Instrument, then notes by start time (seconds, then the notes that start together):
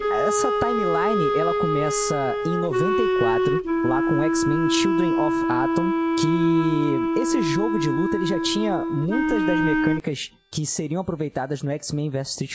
clarinet
0.00 G#4
2.69 F#4
3.64 E4
9.09 D#4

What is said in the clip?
Essa timeline, ela começa em 94, lá com X-Men Children of Atom, que esse jogo de luta ele já tinha muitas das mecânicas que seriam aproveitadas no X-Men vs Street